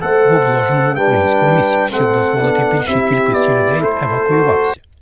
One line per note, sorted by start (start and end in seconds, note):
0.00 0.96 A3
0.00 0.95 A4
0.00 0.96 C5
0.00 0.95 F#5
0.95 1.91 G3
0.95 1.89 D4
0.95 1.89 B4
0.95 1.90 G5
1.89 2.39 A3
1.89 2.37 C4
1.89 2.85 A4
1.89 2.87 F#5
2.37 2.87 B3
2.37 2.85 D4
2.85 3.33 C4
2.85 4.28 E4
2.85 3.79 G4
2.85 3.33 E5
3.33 3.81 B3
3.33 3.81 D5
3.79 4.74 A3
3.79 4.74 A4
3.79 4.74 C5
4.29 4.74 F#4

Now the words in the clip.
в обложеному українському місті, щоб дозволити більшій кількості людей евакуюватися.